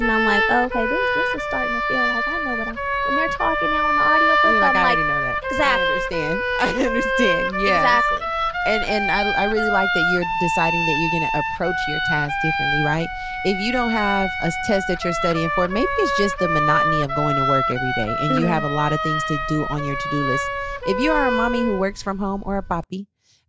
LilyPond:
\new Staff \with { instrumentName = "oboe" } { \time 4/4 \tempo 4 = 88 a'4 b'4 d''2 | cis''4 d''2. | c''4 b'4 c''4 d''4 | e''8 f''8 g''4 f''4 a''4~ |
a''4 fis''4 g''4 fis''4~ | fis''2 e''8 d''8 cis''4 | d''4 e''4 fis''8 e''8 dis''4~ | dis''4 cis''4. b'4. | }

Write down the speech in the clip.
And I'm like, oh, okay, this this is starting to feel like I know what I when they're talking now in the audiobook, You're like, I'm I like, already know that. Exactly. I understand. I understand. Yeah, exactly. And and I I really like that you're deciding that you're going to approach your task differently, right? If you don't have a test that you're studying for, maybe it's just the monotony of going to work every day and you Mhm. have a lot of things to do on your to-do list. If you are a mommy who works from home or a papi